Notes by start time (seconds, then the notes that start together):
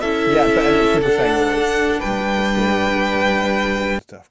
0.00 C#4 E4 A4 E5
1.01 D4 F#5
1.99 G3 B4 G5